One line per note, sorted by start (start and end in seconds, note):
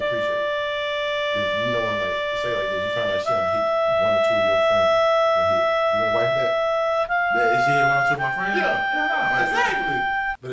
0.00 3.24 D5
3.24 7.06 E5
7.08 8.17 F5
8.17 10.35 G5